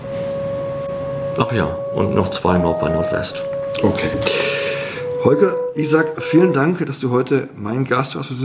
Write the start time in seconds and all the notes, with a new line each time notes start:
0.00 C#5
2.44 D#5
3.28 C#5
4.93 B4
5.74 A#4
6.16 B4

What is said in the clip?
Ach ja, und noch zwei Nord bei Nordwest. Okay. Holger, ich sage vielen Dank, dass du heute mein Gast warst.